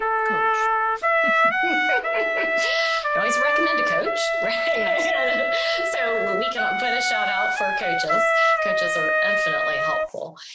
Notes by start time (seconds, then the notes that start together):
0.00 A4
1.02 E5
1.51 F#5
2.03 E5
3.03 D5
4.04 E5
6.56 F#5
7.56 G#5
7.81 F#5
8.08 E5
8.57 D#5